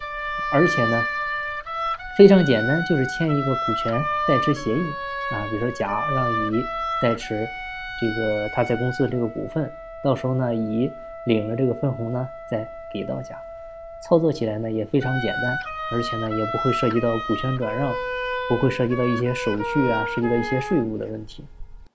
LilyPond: \new Staff \with { instrumentName = "oboe" } { \time 4/4 \tempo 4 = 92 d''2~ d''8 e''8 fis''4~ | fis''4 e''4 d''4 cis''4~ | cis''4 d''4 e''4 fis''4~ | fis''2 e''2~ |
e''1~ | e''2. fis''4 | dis''4 e''4 dis''4 b'4~ | b'4 cis''8 b'8 ais'4 gis'4 | }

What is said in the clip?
而且呢非常简单，就是签一个股权代持协议啊，比如说甲让乙代持这个他在公司的这个股份，到时候呢乙领了这个分红呢再给到甲，操作起来呢也非常简单，而且呢也不会涉及到股权转让，不会涉及到一些手续啊，涉及到一些税务的问题。